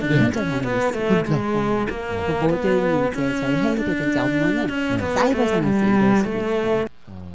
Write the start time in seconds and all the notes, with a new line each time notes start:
0.00 D4
0.34 C#4
0.63 B3
0.93 A3
1.25 G#3
1.89 A#3
2.49 B3
3.14 C#4
3.77 D4
4.68 C#4
4.99 B3
5.33 A3
5.62 G3
6.24 A3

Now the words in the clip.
그냥 네. 혼자 다니고 있습니다. 혼자? 네. 와. 그리고 모든 이제 저희 회의라든지 업무는 네. 사이버상에서 이루어지고 있어요.